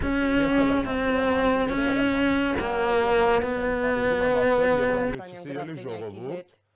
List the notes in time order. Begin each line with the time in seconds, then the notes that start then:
0.02 C#4
0.85 C4
1.69 C#4
2.59 A#3
3.42 B3